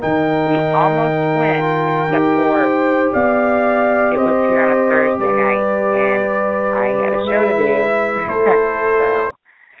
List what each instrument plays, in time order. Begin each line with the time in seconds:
0.00 tuba D#3, trombone D#4, horn A#4, trumpet G5
1.56 trombone F4
2.08 tuba D#4, trombone G4
2.60 horn C5
3.12 tuba B3, horn D5, trumpet F5
4.15 tuba C4, horn C5, trumpet D#5
5.18 tuba G3, horn B4, trumpet D5
7.22 tuba G#3, trombone E4, trumpet E5
8.27 tuba A3, horn A4, trumpet C5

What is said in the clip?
we almost went except for it was here on a Thursday night and I had a show to do. so